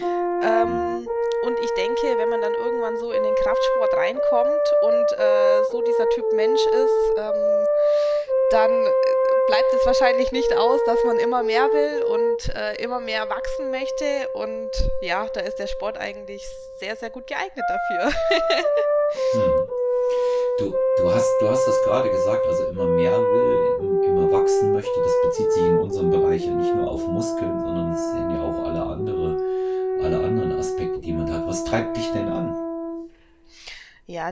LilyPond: \new Staff \with { instrumentName = "horn" } { \time 4/4 \tempo 4 = 58 f'4 ais'2 c''4 | d''4 c''8 ais'8 a'4 d''4 | c''2 ais'4 a'8 ais'8 | c''1~ |
c''4 f''8 e''8 d''8 c''8 b'4 | c''2 b'4 g'4 | b'8 a'8 g'8 f'8 e'2 | fis'2 e'2 | }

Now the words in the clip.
Ähm, hm. Und ich denke, wenn man dann irgendwann so in den Kraftsport reinkommt und äh, so dieser Typ Mensch ist, ähm, dann bleibt es wahrscheinlich nicht aus, dass man immer mehr will und äh, immer mehr wachsen möchte. Und ja, da ist der Sport eigentlich sehr, sehr gut geeignet dafür. hm. Du, du hast, du hast das gerade gesagt, also immer mehr will, immer wachsen möchte. Das bezieht sich in unserem Bereich ja nicht nur auf Muskeln, sondern es sind ja auch alle andere, alle anderen Aspekte, die man hat. Was treibt dich denn an? Ja,